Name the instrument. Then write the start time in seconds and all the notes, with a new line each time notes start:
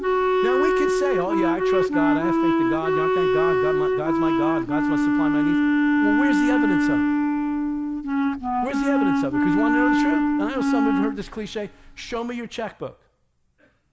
clarinet
0.00 F#4
1.26 E4
1.56 F#4
1.89 D4
2.18 E4
2.81 F#4
4.02 E4
4.66 D4
8.04 C#4
8.40 B3
8.67 C#4
9.28 D4
10.52 C#4